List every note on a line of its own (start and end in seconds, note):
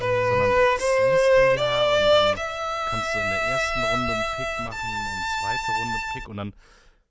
0.00 0.78 B4
0.79 1.57 C5
1.57 2.34 D5
2.36 4.70 E5
4.71 6.26 A5